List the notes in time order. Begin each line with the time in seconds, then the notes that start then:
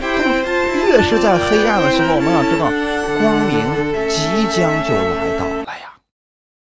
0.00 E4 G4 C5 G5
0.22 C4 E4
0.44 F4 A5
0.67 E4
0.88 D4 D5
1.12 C4
1.30 A#3 G5
1.54 B3
1.75 C4 E4 C5
1.96 A#4
2.17 C#4 A4 A5
2.62 D4 F#5
3.07 D3
3.93 A3 C#4 E5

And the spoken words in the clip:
但越是在黑暗的时候，我们要知道，光明即将就来到了呀。